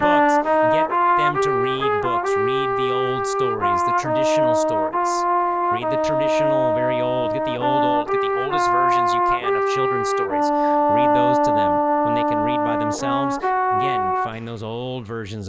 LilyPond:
\new Staff \with { instrumentName = "trombone" } { \time 4/4 \tempo 4 = 134 d'4 dis'4 f'4 g'4 | gis'8 f'8 g'2. | f'4 dis'2 f'4~ | f'4 dis'2.~ |
dis'4 d'4 g'4 f'4~ | f'4 g'2 d'4~ | d'1~ | d'4 cis'4 fis'2 | }